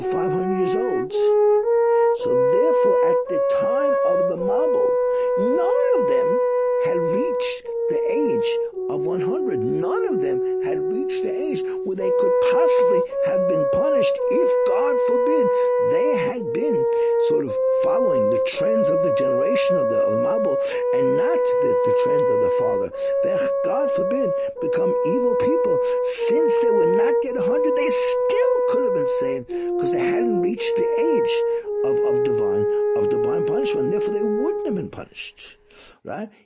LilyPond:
\new Staff \with { instrumentName = "horn" } { \time 4/4 \tempo 4 = 55 fis'4 gis'8 ais'8 b'4 cis''4 | b'2. ais'4 | fis'2. b'4 | cis''4 b'2 ais'4 |
c''4 cis''2 b'4~ | b'4 cis''4. b'4. | ais'4 b'2 f'4 | ais'4 gis'2. | }